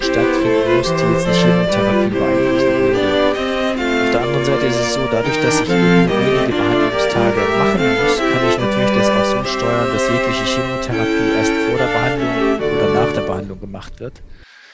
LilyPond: <<
  \new Staff \with { instrumentName = "violin" } { \time 4/4 \tempo 4 = 143 c''2. d''4~ | d''4 c''2 d''4 | dis''4 f''4 d''2~ | d''8 g''4 f''4 dis''4 d''8~ |
d''4. e''4 f''4 e''8~ | e''8 d''2 e''4.~ | e''2 g''2 | f''4 e''4 d''2 | }
  \new Staff \with { instrumentName = "violin" } { \time 4/4 g'4 a'8 b'8 c''2 | b'4 g'2.~ | g'4 f'2. | ais'4. a'4 g'4 f'8~ |
f'8 ais'2 a'4 g'8 | a'8 b'2 c''4.~ | c''2 a'2~ | a'4. g'8 fis'2 | }
  \new Staff \with { instrumentName = "viola" } { \time 4/4 e'4. f'8 g'4 a'4 | g'8 f'8 e'2 d'4 | c'2 ais2~ | ais8 dis'8 d'8 c'4 ais8 c'8 d'8~ |
d'8 g'8 f'8 g'4 c'8 d'8 e'8 | f'8 g'2.~ g'8~ | g'2 e'2 | d'4 cis'4 a2 | }
  \new Staff \with { instrumentName = "cello" } { \time 4/4 c'8 b8 a4 e4 f4 | g4 c2 b4 | c'4 a4 ais2~ | ais8 dis4 f4 g8 a8 ais8 |
a8 ais8 g8 a8 g8 a8 b8 c'8~ | c'8 g2 c'4.~ | c'2 cis'2 | d'4 a4 d2 | }
>>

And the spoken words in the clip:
stattfinden muss, die jetzt eine Chemotherapie beeinflussen würde. Auf der anderen Seite ist es so, dadurch, dass ich eben nur wenige Behandlungstage machen muss, kann ich natürlich das auch so steuern, dass jegliche Chemotherapie erst vor der Behandlung oder nach der Behandlung gemacht wird.